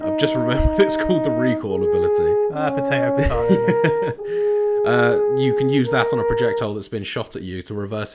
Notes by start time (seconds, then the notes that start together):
0.00 D#4
1.69 G#4
2.52 C#4
3.31 A#4
4.17 G#4
5.84 A#4